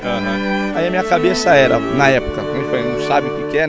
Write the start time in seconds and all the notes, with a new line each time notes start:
0.00 G3 D4 B4 G5
0.73 A3 A4 E5
1.09 B3
1.44 A2 C#4
1.82 G4
2.15 D3 A3 F#4 D5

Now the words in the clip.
Aham. Aí a minha cabeça era, na época, quando eu falei, não sabe o que quer,